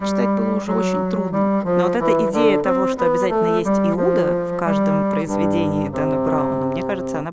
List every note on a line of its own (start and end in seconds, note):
0.00 0.66 G3
0.66 1.31 F#3
1.31 1.63 G3
1.63 1.96 F3
1.99 2.32 E3
2.32 2.63 D3
2.63 2.96 C4
2.97 3.28 B3
3.28 3.61 A3
3.64 3.96 G3
3.96 4.62 F3
4.65 5.25 G3
5.25 5.91 G2
5.92 7.23 C3